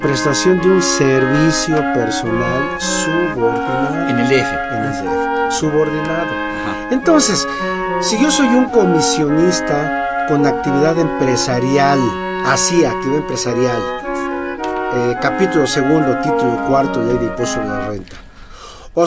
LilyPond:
<<
  \new Staff \with { instrumentName = "flute" } { \time 4/4 \tempo 4 = 107 c''4 cis''4 dis''4 f''8 fis''8 | gis''2 fis''4 f''4~ | f''4 g''4 gis''2~ | gis''4. ais''4 gis''4 fis''8~ |
fis''8 dis''4 f''4 fis''4 gis''8~ | gis''8 ais''2.~ ais''8 | gis''2 fis''2 | f''2 dis''2 | }
  \new Staff \with { instrumentName = "oboe" } { \time 4/4 gis'1 | cis''4 c''4 ais'4 gis'4~ | gis'4 ais'4 c''2~ | c''8 cis''2 c''4 ais'8~ |
ais'8 gis'2 ais'4 b'8~ | b'8 cis''2.~ cis''8 | dis''4 cis''8 b'8 ais'4 gis'4~ | gis'4 ais'2 gis'8 fis'8 | }
  \new Staff \with { instrumentName = "clarinet" } { \time 4/4 dis'4 f'4 dis'4 cis'8 dis'8 | f'4 dis'4 cis'2~ | cis'2 dis'2~ | dis'8 gis'4 fis'4 dis'4 cis'8~ |
cis'8 dis'4 cis'4. fis'4 | f'8 fis'2.~ fis'8~ | fis'4 f'4 fis'4 dis'4 | cis'2. c'4 | }
  \new Staff \with { instrumentName = "bassoon" } { \time 4/4 gis4 cis'4 c'4 cis'4 | f4 fis8 gis8 ais8 c'8 cis'4~ | cis'4 ais4 gis2~ | gis8 f8 cis8 fis8 f8 fis8 gis8 ais8~ |
ais8 c'4 cis'4 ais8 fis8 cis'8~ | cis'8 fis2.~ fis8 | b4 cis'4 dis'4 c'4 | cis'8 c'8 ais8 gis8 fis4 gis4 | }
>>